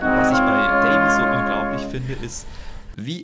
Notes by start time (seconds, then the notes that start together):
0.00 G#2 C4 F#4 D#5
0.30 F4 C#5
0.65 C#3 G#3